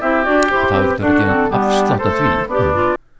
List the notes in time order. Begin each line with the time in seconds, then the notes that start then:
0.00 C4 E4 G4 E5
0.23 D4 F#4 D5
0.48 E4 G4 C5
0.71 C4 B4
0.99 D4 F#4 A4
1.25 D3 C4
1.48 G3 B3 D4 G4
1.97 A3 A4 C5
2.46 B3 D4 G4 D5
2.73 F4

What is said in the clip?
og þá getur verið að gefa einn afslátt að því Nei.